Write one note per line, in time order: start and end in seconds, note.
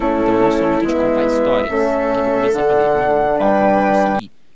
0.00 0.82 A3
0.00 0.83 C#4
0.00 1.68 E4
0.00 0.84 A4
0.82 1.67 G#3
0.82 1.67 B3
0.82 2.53 E5
1.67 2.52 A3
1.67 2.52 C#4
1.67 3.38 A4
2.52 3.37 D3
2.52 4.19 D4
2.52 3.38 F#5
3.38 4.19 G3
3.38 4.19 B4
3.38 4.19 G5